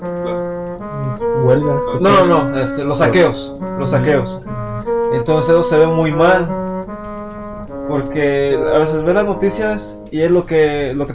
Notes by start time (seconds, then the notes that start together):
0.00 F3
0.79 G#3
1.18 A#3
1.59 B3
2.01 C#4
2.80 C#3
3.59 F#3
4.45 G#3
4.84 A#3
5.25 B3
6.09 E3
6.46 F#3
6.86 G#3
7.67 C#3
8.48 D#3
9.29 G#2